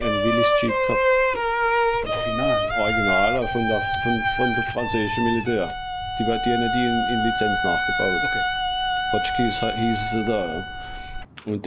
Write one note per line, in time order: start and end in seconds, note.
0.01 0.68 D5
0.68 1.35 C5
1.35 2.03 A#4
2.05 2.70 D#5
2.70 3.38 F5
3.41 4.77 G5
4.77 5.45 A5
5.45 11.25 F#5